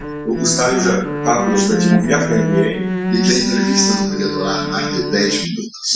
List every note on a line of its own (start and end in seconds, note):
0.00 0.33 D3
0.34 0.68 E3
0.69 1.04 F#3
1.04 1.36 D3
1.36 1.70 G3
1.70 2.04 F3
2.04 2.72 E3
2.72 3.40 F#3
3.40 4.08 G3
4.08 5.45 D3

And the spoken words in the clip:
Ustalił, że papież będzie mówił jak najmniej e que a entrevista não podia durar mais de 10 minutos.